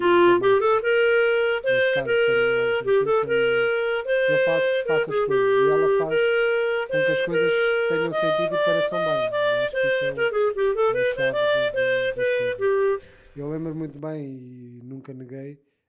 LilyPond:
\new Staff \with { instrumentName = "clarinet" } { \time 4/4 \tempo 4 = 148 f'4 g'8 a'8 ais'2 | c''4 ais'2 g'8 a'8 | ais'2 c''2 | ais'8 gis'8 g'2 ais'4~ |
ais'4 c''4 ais'2 | dis''4 d''4 dis''4 d''4 | c''4 ais'8 gis'8 g'8 a'8 b'8 c''8 | d''4 c''4 b'4 g'4 | }